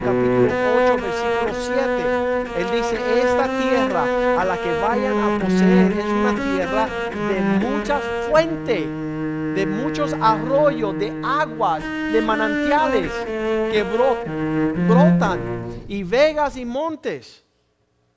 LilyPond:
\new Staff \with { instrumentName = "cello" } { \time 4/4 \tempo 4 = 122 b,4 b4 ais4 b4~ | b4 ais4 b4 c'4 | b4 ais4 gis4 fis4 | gis4 cis'8 c'8 ais8 gis8 g8 gis8 |
ais4 dis2.~ | dis1 | dis'4 d'4 c'8 ais8 a4 | ais4 dis4 f4 ais,4 | }